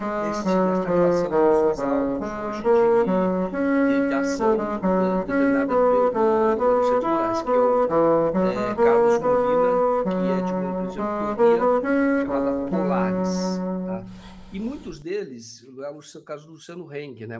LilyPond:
\new Staff \with { instrumentName = "bassoon" } { \time 4/4 \tempo 4 = 137 gis4 fis4 f4 dis4 | cis4 gis4 ais4 fis4 | cis'2 a8 gis8 fis4 | cis'4 b4 a4 b4 |
e'4 b4 e4 fis8 gis8 | ais4 b2 fis4~ | fis4 gis4 ais8 b8 cis'4 | cis4 fis2. | }